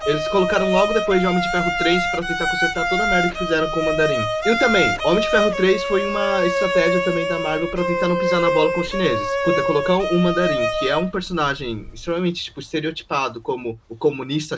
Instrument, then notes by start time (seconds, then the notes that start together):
violin
0.00 D#5
1.10 F5
2.21 F#5
2.75 F5
3.34 D#5
4.42 F5
4.99 D#5
5.52 C#5
7.76 C5
8.90 C#5
9.99 D#5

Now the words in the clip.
Eles colocaram logo depois de Homem de Ferro 3 pra tentar consertar toda a merda que fizeram com o mandarim. E também, Homem de Ferro 3 foi uma estratégia também da Marvel pra tentar não pisar na bola com os chineses. Puta, colocar um, um mandarim, que é um personagem extremamente, tipo, estereotipado como o comunista